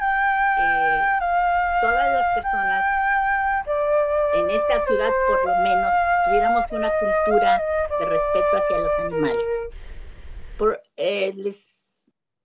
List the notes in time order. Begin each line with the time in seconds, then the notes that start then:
0.00 G5
1.20 F5
2.42 G5
3.66 D5
4.86 C5
5.45 F5
6.70 D#5
7.30 F5
7.57 D#5
7.89 D5
9.10 A#4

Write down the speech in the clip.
eh, todas las personas en esta ciudad, por lo menos, tuviéramos una cultura de respeto hacia los animales. Por, eh, les,